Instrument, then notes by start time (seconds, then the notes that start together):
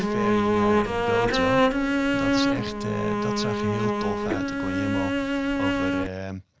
cello
0.00 G#3
0.85 A#3
1.31 C4
1.71 C#4
2.56 G#3
4.32 C#4